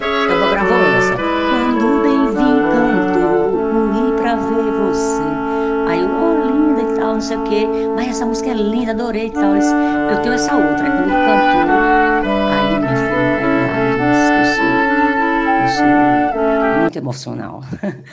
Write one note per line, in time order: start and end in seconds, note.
0.00 0.57 C#4
0.00 0.59 G#4
0.00 0.28 C#5
0.00 0.56 E5
0.28 0.57 B4
0.56 1.17 F#3
0.56 1.17 F#4
0.56 1.17 A4
0.56 1.73 D5
1.17 1.76 G#3
1.17 2.33 E4
1.17 1.74 B4
1.74 2.33 A3
1.74 11.06 A4
1.74 2.32 C#5
2.33 2.61 D3
2.33 3.49 D4
2.33 3.50 F#5
2.61 2.90 E3
2.91 3.19 F#3
3.19 3.48 D3
3.50 9.33 A3
3.50 9.32 C#4
3.50 9.32 E5
9.32 12.81 D4
9.32 9.90 D4
9.32 11.07 F#5
9.90 10.49 D3
10.50 10.78 D4
10.78 11.07 C#4
11.07 11.65 B3
11.07 11.65 B4
11.07 11.65 G5
11.65 12.23 A3
11.65 12.22 F#4
11.65 12.23 F#5
12.22 12.81 G3
12.22 12.80 B4
12.22 13.96 E5
12.81 13.09 A3
12.81 13.11 C#4
12.81 16.59 A4
13.09 13.38 B3
13.09 13.39 D4
13.39 13.69 C#4
13.39 13.68 E4
13.69 13.97 A3
13.69 13.98 C#4
13.96 14.55 D4
13.96 14.54 F#5
14.55 15.72 C#4
14.55 14.84 E4
14.55 15.43 A5
14.85 15.14 D4
15.17 15.72 E4
15.45 15.73 G5
15.72 16.30 D4
15.72 16.32 D4
15.72 16.31 F#5
16.31 16.89 A3
16.31 16.89 C#4
16.31 16.89 E5
16.60 16.89 G4